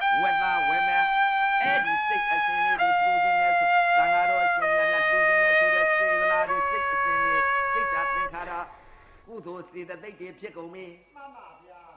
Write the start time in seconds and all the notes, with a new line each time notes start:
0.00 G5
1.84 G#5
2.78 F5
4.60 D#5
6.47 C#5